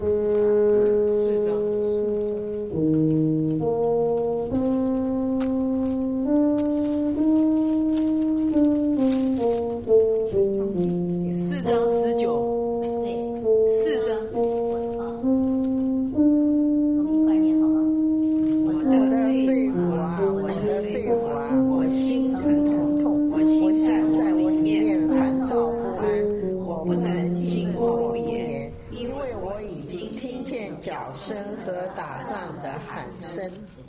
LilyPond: \new Staff \with { instrumentName = "tuba" } { \time 4/4 \tempo 4 = 67 gis2. dis4 | ais4 c'2 d'4 | dis'4. d'8 c'8 ais8 a8 g8 | f4 ais2 a4 |
ais4 c'4 d'4 dis'4~ | dis'4 c'4 f8 g8 gis8 ais8 | c'4 d'4 dis'2 | c'8 ais8 gis8 fis8 f4 ais4 | }